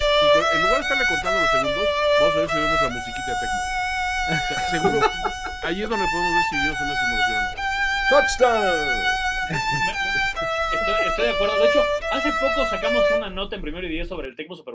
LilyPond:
\new Staff \with { instrumentName = "violin" } { \time 4/4 \tempo 4 = 145 d''4 e''4 fis''4 e''4 | d''2 e''4 fis''4~ | fis''1~ | fis''2~ fis''16 a''4. g''16~ |
g''16 fis''2 g''4.~ g''16~ | g''16 fis''2~ fis''8. a''4 | g''4 e''2 d''4~ | d''4 e''2 d''4 | }